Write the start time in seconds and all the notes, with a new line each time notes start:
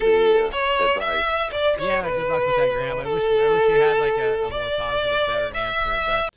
0.00 A4
0.52 C#5
0.99 E5
1.51 D5
1.79 C#5
2.03 B4
3.03 A4
4.50 D5
5.54 E5